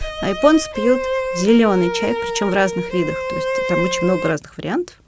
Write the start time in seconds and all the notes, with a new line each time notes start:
0.01 D#5
0.73 C5
1.45 A#4
2.89 C5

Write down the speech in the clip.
а японцы пьют зеленый чай, причем в разных видах. То есть там очень много разных вариантов.